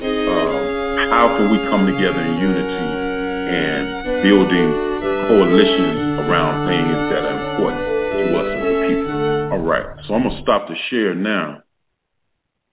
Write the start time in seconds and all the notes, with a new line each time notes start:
0.00 C4 D#4 G#4 D#5
0.48 C#4 F5
1.90 C#3
2.37 F#3 A#4 F#5
4.04 B3 D4 B4
4.51 A3 F#4
5.00 G3 B4 E5
5.47 A3 C#4 A4
5.93 D3 D4 F#5
6.92 D4
7.40 C#4
7.61 B3 B4
7.85 A3
8.10 G3 E5
8.58 A3 C#4 A4
9.04 D3 A3 F#5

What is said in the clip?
um, how can we come together in unity and building coalitions around things that are important to us as a people. All right. So I'm going to stop the share now.